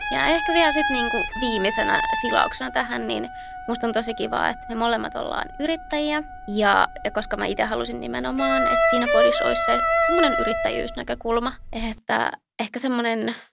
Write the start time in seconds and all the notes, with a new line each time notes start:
0.00 G#5
1.31 A5
2.57 F#5
8.38 E5
9.05 D5
9.34 E5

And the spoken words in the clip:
Ja ehkä vielä sitten niinku viimeisenä silauksena tähän, niin musta on tosi kiva, että me molemmat ollaan yrittäjiä. Ja, ja koska mä itse halusin nimenomaan, että siinä podissa olisi se semmoinen yrittäjyysnäkökulma, että ehkä semmoinen